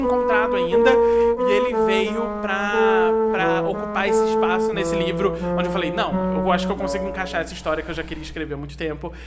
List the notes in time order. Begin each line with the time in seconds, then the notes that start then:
0.00 B3
0.70 A#3
1.35 B3
1.70 A3
2.03 G#3
2.71 A3
3.37 E3
3.71 G#3
4.04 A3
4.72 E3
5.39 F3
6.10 F#3
6.75 C#3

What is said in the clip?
encontrado ainda. E ele veio pra, pra ocupar esse espaço nesse livro, onde eu falei: não, eu acho que eu consigo encaixar essa história que eu já queria escrever há muito tempo.